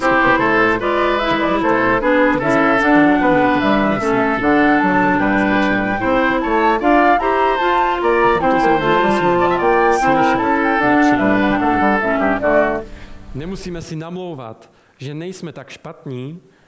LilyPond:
<<
  \new Staff \with { instrumentName = "flute" } { \time 4/4 \tempo 4 = 150 c''2 d''4 e''8 d''8 | c''4 b'4 e''4 fis''4~ | fis''4 e''2 fis''4 | a''4 g''2. |
a''4 f''4 ais''4 a''4 | ais''4 g''4 a''2 | g''2 a''8 g''8 fis''4 | e''8 fis''16 g''16 fis''4 e''4 d''4 | }
  \new Staff \with { instrumentName = "oboe" } { \time 4/4 g'4 a'4 b'2 | a'4 gis'4 a'2 | b'2 a'2~ | a'4 b'2 c''4 |
cis''4 d''4 c''2 | d''4 c''2~ c''8 d''16 e''16 | d''4 c''8 ais'8 a'2 | b'4 a'4. g'8 fis'4 | }
  \new Staff \with { instrumentName = "clarinet" } { \time 4/4 e'2 f'4 e'4~ | e'4 d'4 e'4 d'4~ | d'2 cis'4 d'4~ | d'2. e'4~ |
e'4 f'4 g'4 f'4~ | f'4 e'4 f'2~ | f'4 e'2 d'4~ | d'2 cis'4 a4 | }
  \new Staff \with { instrumentName = "bassoon" } { \time 4/4 c'8 b8 a4 gis2 | a4 b4 cis'4 d'4 | b4 g4 a4 d4 | fis4 g2 c'4 |
a4 d'4 e'4 f'4 | ais4 c'8 ais8 a8 g8 f4 | ais4 c'4 cis'4 d'4 | g4 a8 g8 a,8 g,8 d4 | }
>>